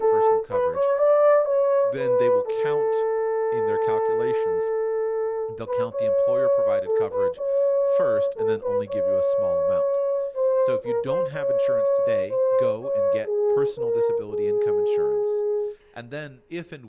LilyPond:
\new Staff \with { instrumentName = "horn" } { \time 4/4 \tempo 4 = 122 a'4 b'8 cis''8 d''4 cis''4 | b'4 a'2.~ | a'2.~ a'8 b'8 | cis''2 a'8 b'8 cis''4~ |
cis''4 a'8 b'8 cis''2~ | cis''4 c''4 ais'8 c''8 cis''4~ | cis''4 c''4 cis''4 gis'4 | ais'4 gis'2. | }